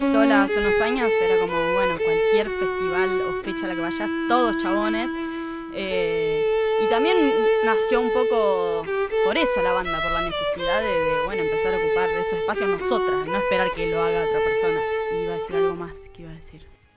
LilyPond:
\new Staff \with { instrumentName = "violin" } { \time 4/4 \tempo 4 = 122 cis'4 gis'4 a'4 b'4 | a'4 fis'2 e'4~ | e'1 | a'1~ |
a'2 g'8 a'8 b'4 | e''4 d''8 c''8 b'4 a'4~ | a'4. g'8 fis'4 b'4 | a'2.~ a'8 g'8 | }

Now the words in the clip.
sola hace unos años, era como, bueno, cualquier festival o fecha a la que vayas, todos chabones. y también nació un poco por eso la banda, por la necesidad de, bueno, empezar a ocupar esos espacios nosotras, no esperar que lo haga otra persona. Y iba a decir algo más, ¿qué iba a decir?